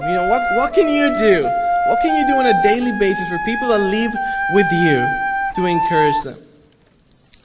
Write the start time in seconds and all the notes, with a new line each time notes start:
0.00 F5
0.70 E5
1.42 F5
2.07 G5
2.80 G#5
4.14 G5
5.54 A5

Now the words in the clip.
You know, what, what can you do? What can you do on a daily basis for people that live with you to encourage them?